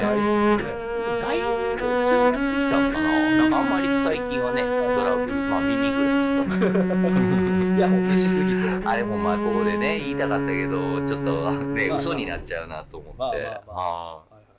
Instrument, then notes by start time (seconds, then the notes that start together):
cello
0.00 G#3
0.60 A#3
1.79 B3
2.34 C#4
2.93 D#4
3.51 C#4
4.13 B3
5.28 C#4
6.45 F#3
8.81 G#3
9.98 C#3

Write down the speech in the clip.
ないっすもんね。でも、だいぶ強なってきたのかな、うんなんかあんまり最近はね、はいトラブル、まあ耳ぐらいですかね。イヤホンね、しすぎて。あれほんまここでね、言いたかったけど、ちょっとね、まあまあ嘘になっちゃうなと思って。まあまあまあははいはいい。